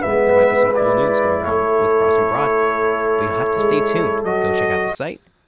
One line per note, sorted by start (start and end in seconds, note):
0.00 1.44 G#3
0.00 0.73 B3
0.00 1.41 B4
0.00 0.72 E5
0.74 4.25 E4
0.74 1.44 D5
1.44 3.56 A3
1.44 4.95 A4
1.44 4.24 C#5
3.56 4.23 G#3
4.23 4.94 F#3
4.23 4.95 F#4
4.23 4.94 D#5